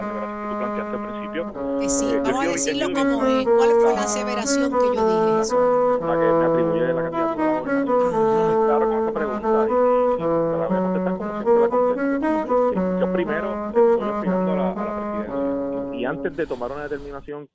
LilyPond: \new Staff \with { instrumentName = "bassoon" } { \time 4/4 \tempo 4 = 118 gis2. cis4~ | cis4.~ cis16 cis'8 c'8 ais4 gis16~ | gis8. cis'8 b8 a4 b4 e16~ | e2 e'8 dis'8 cis'8 b8 |
a2 gis8 a8 b4 | e4 fis4 gis8 ais8 b8 cis'8 | dis'8 b8 fis4 gis4 ais8 gis8 | fis4 gis4 cis2 | }